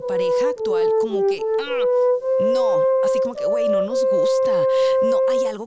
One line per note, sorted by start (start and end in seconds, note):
0.00 0.56 B4
0.56 1.09 A4
1.09 1.37 G4
1.37 1.65 A4
1.66 2.20 B4
2.20 3.32 C5
3.34 3.89 D5
3.89 5.55 C5